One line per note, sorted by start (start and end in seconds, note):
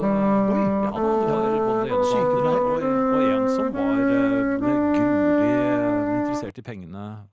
0.00 0.92 G3
0.94 1.86 A3
1.88 2.79 B3
2.79 3.71 C4
3.71 4.59 C#4
4.59 6.44 D4